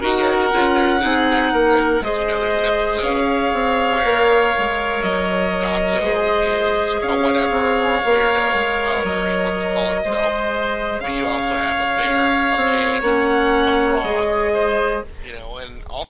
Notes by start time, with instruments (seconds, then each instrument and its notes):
0.00 bassoon D#4, clarinet F#4, oboe A#4, violin F#5
0.51 bassoon C#4, clarinet F4
1.00 bassoon C4, clarinet D#4, oboe G#4
1.52 bassoon A#3, oboe A#4
2.00 bassoon G#3, clarinet G#4, oboe C5, violin D#5
3.01 bassoon C#4, oboe C#5, violin F5
3.52 bassoon C4
4.04 bassoon A#3, clarinet A#4
4.58 bassoon G#3
5.02 bassoon F#3, violin D#5
6.00 bassoon G#3, clarinet G#4, oboe C5
7.00 bassoon C#4, oboe C#5, violin F5
7.50 bassoon C4
8.04 bassoon A#3, clarinet A#4
8.53 bassoon G#3
9.03 bassoon F#3, violin D#5
10.04 bassoon G#3, clarinet G#4, oboe C5
10.99 bassoon C#3, oboe C#5, violin F5
12.03 bassoon C#4
12.56 bassoon C4
13.01 bassoon A#3, clarinet C#4, violin F#5
14.03 bassoon G#3, clarinet G#4, violin D#5
14.53 oboe C5